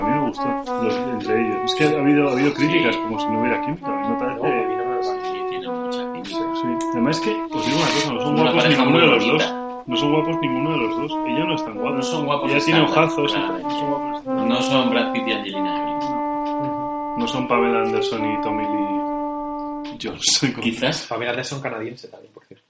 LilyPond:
\new Staff \with { instrumentName = "saxophone" } { \time 4/4 \tempo 4 = 96 d'8 cis'8 b4 fis'2 | e'4 d'4 cis'4 fis'4~ | fis'4 b4 e'2 | dis'4 b2~ b8. e'16~ |
e'4.~ e'16 dis'4 b4 e'16~ | e'4.~ e'16 d'4 c'4~ c'16~ | c'8. d'2.~ d'16 | g'4 d'2. | }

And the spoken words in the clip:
A mí me gustó, los, entre ellos. Es que ha habido, ha habido críticas Sí. como si no hubiera química. A mí me parece... No, a mí no me parece. Sí, tienen mucha química. Sí. Además es que, os digo una cosa, no son Una guapos ninguno de los dos. No son guapos ninguno de los dos. Ella no es tan guapa. No son guapos Ella tiene ojazos. No son guapos. No son Brad Pitt y Angelina Jolie. No son Pamela Anderson y Tommy Lee Jones. Quizás, Pamela Anderson canadiense también, por cierto.